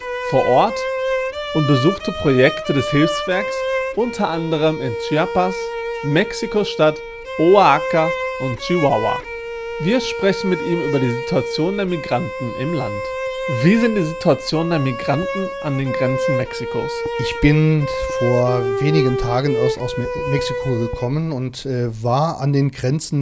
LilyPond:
\new Staff \with { instrumentName = "violin" } { \time 4/4 \tempo 4 = 91 b'4 c''4 d''4 dis''4 | d''4 c''4 ais'2~ | ais'2. c''4~ | c''4 cis''8 b'8 ais'2~ |
ais'2 c''2~ | c''2 cis''2 | c''4 ais'2 c''4 | g'4. a'8 b'2 | }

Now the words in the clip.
vor Ort und besuchte Projekte des Hilfswerks unter anderem in Chiapas, Mexiko-Stadt, Oaxaca und Chihuahua. Wir sprechen mit ihm über die Situation der Migranten im Land. Wie sind die Situationen der Migranten an den Grenzen Mexikos? Ich bin vor wenigen Tagen aus, aus Mexiko gekommen und äh, war an den Grenzen,